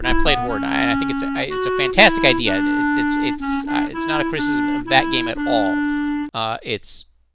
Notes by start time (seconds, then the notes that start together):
0.02 E4
0.25 B3
0.48 C#4
1.48 F#4
1.94 E4
2.43 D4
3.38 C#4
3.64 D4
3.92 E4
4.34 D4
4.84 E4
5.34 D4